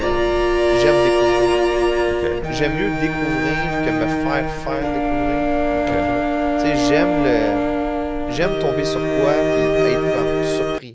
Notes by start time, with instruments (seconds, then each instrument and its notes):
0.00 cello A#3, viola F4, violin D5 A#5
2.40 cello D#3, viola D#4, violin A#4 G5
4.80 cello A#3, viola D4, violin F5
8.40 cello D#3, viola G4, violin D#5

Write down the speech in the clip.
euh, j'aime découvrir. OK. J'aime mieux découvrir que me faire faire découvrir. Tu sais, j'aime le. J'aime tomber sur quoi, puis être comme surpris.